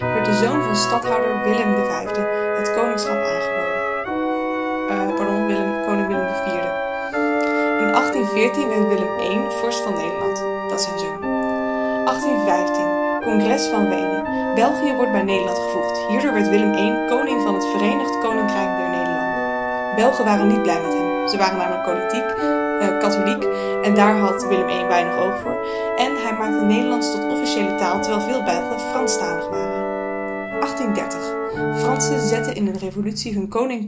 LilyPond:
<<
  \new Staff \with { instrumentName = "trumpet" } { \time 4/4 \tempo 4 = 59 b'8 cis''8 dis''4 b'4 e''4 | fis''4 gis''4 g''4 f''4 | ais''2. a''4~ | a''4 g''4 a''4 ais''4 |
g''4 ais''4 a''2 | g''2 fis''4 e''4 | d''4 e''4 fis''2~ | fis''4 e''2 fis''4 | }
  \new Staff \with { instrumentName = "horn" } { \time 4/4 fis'4 b'4 dis''4 cis''4 | b'2 cis''4 d''4~ | d''2. dis''4 | d''4 ais'4 c''4 d''4 |
ais'2 dis''2 | b'4 e''4 d''4 b'4~ | b'4 a'2. | b'2 a'2 | }
  \new Staff \with { instrumentName = "trombone" } { \time 4/4 dis'8 e'8 fis'4 gis'2 | fis'4 e'2 a'4 | g'1 | f'4 dis'2 f'4 |
dis'4 f'4 fis'2 | g'8 fis'8 e'8 a'4. g'4 | fis'4 e'4 d'2~ | d'2 cis'4 a4 | }
  \new Staff \with { instrumentName = "tuba" } { \time 4/4 b,4 b4 gis4 cis'4 | dis'4 e'4 cis'4 d'4 | g8 a8 ais4 g4 c'4 | d'4 dis'8 d'8 c'4 ais4 |
dis'4 d'4 c'4 b4 | e'8 d'8 cis'4 d'4 g8 a8 | b4 cis'4 d'4. cis'8 | b8 a8 g4 a4 d4 | }
>>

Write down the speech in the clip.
werd de zoon van stadhouder Willem V het koningschap aangeboden. Uh, pardon, Willem, koning Willem IV. In 1814 werd Willem I vorst van Nederland, dat zijn zoon. 1815. Congres van Wenen. België wordt bij Nederland gevoegd. Hierdoor werd Willem I koning van het Verenigd Koninkrijk der Nederlanden. Belgen waren niet blij met hem. Ze waren namelijk politiek, uh, katholiek en daar had Willem I weinig oog voor. En hij maakte Nederlands tot officiële taal terwijl veel Belgen Franstalig waren. 1830. Fransen zetten in een revolutie hun koning